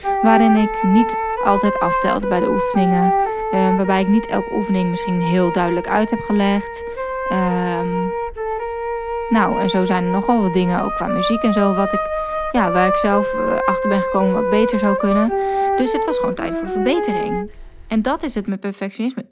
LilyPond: \new Staff \with { instrumentName = "flute" } { \time 4/4 \tempo 4 = 110 g'4 a'4. b'8 c''4 | b'4 g'4 a'4 ais'4~ | ais'1~ | ais'8. c''4 ais'4. a'8 ais'16~ |
ais'2.~ ais'8. dis''16~ | dis''16 d''8 dis''2~ dis''16 d''4 | c''2 b'4 c''8 d''8 | g'4 a'8 b'8 e'8 fis'8 gis'4 | }